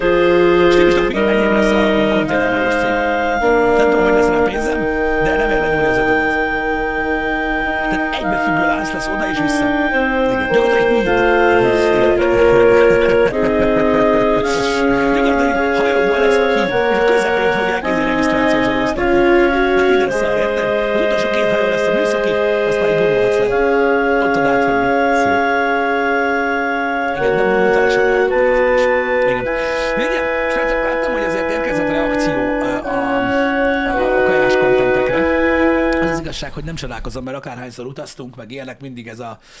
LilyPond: <<
  \new Staff \with { instrumentName = "clarinet" } { \time 4/4 \tempo 4 = 53 c''4 dis''4 f''2 | g''2.~ g''16 f''8 g''16~ | g''4.~ g''16 f''8 dis''8 cis''4 dis''16~ | dis''8. f''2 fis''4 gis''16~ |
gis''8. f''4 dis''2~ dis''16~ | dis''8. f''2.~ f''16 | fis''4 a''4 gis''2~ | gis''4 fis''2 gis''4 | }
  \new Staff \with { instrumentName = "clarinet" } { \time 4/4 gis'4 ais'4 c''4 ais'4~ | ais'1~ | ais'8. c''2 ais'4 gis'16~ | gis'4.~ gis'16 cis''2 dis''16~ |
dis''8. cis''4 c''2~ c''16~ | c''8. cis''2.~ cis''16~ | cis''4 b'2.~ | b'4 cis''4 b'2 | }
  \new Staff \with { instrumentName = "viola" } { \time 4/4 f'4 dis'2 d'4 | dis'1~ | dis'4.~ dis'16 f'2 dis'16~ | dis'8. cis'4 gis'4 ais'4 dis'16~ |
dis'8. f'8 fis'8 gis'2~ gis'16~ | gis'1 | fis'2 e'2~ | e'2 fis'4 e'4 | }
  \new Staff \with { instrumentName = "bassoon" } { \time 4/4 f4 g4 gis4 ais4 | dis2~ dis8. dis'4~ dis'16~ | dis'16 d'8 c'8 ais8 a4 ais4 c'16~ | c'8. cis'4. c'8 ais4 c'16~ |
c'8. cis'4 gis2~ gis16~ | gis8. cis'2.~ cis'16 | ais4 b4 e'2 | d'4 cis'4 dis'4 e'4 | }
>>